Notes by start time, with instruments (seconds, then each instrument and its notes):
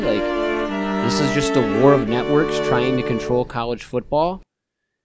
0.00 cello A#3, viola D4, violin F4 D5
0.34 cello A3
0.68 cello G3, violin A#4 E5
1.36 cello A3, viola C#4, violin A4
1.72 violin G4
2.06 cello D3, viola A3, violin F#4 D5